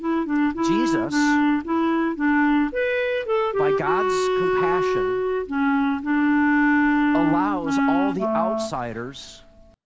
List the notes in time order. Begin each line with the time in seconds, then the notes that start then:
0.00 E4
0.25 D4
0.54 E4
1.08 D4
1.64 E4
2.15 D4
2.72 B4
3.26 A4
3.53 G4
3.82 F#4
5.46 C#4
6.02 D4
7.61 C#4
8.16 A3